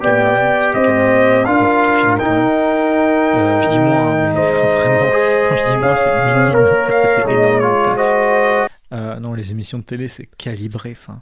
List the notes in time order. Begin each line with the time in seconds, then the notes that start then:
0.00 B3 G4 D5 G5
0.73 C4 C5 D#5
1.45 D4 F4 A#4 F5
2.18 D#4 G5
3.63 D#3
4.34 G#3 C5 D#5
5.12 G#4
5.79 C#4 C#5 F5
6.34 C4
6.51 A#3 A#4
6.90 F5
7.23 G#3 D#4 D#5
7.59 F4 C#5
7.95 F#4 C5 D#5